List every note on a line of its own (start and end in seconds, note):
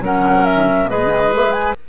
0.00 0.87 F#3
0.00 0.89 C#4
0.00 0.89 A#4
0.00 0.45 F#5
0.45 0.88 E5
0.89 1.75 G#3
0.89 1.75 G#4
0.89 1.75 B4
0.89 1.32 D#5
1.36 1.52 E5
1.52 1.74 G#5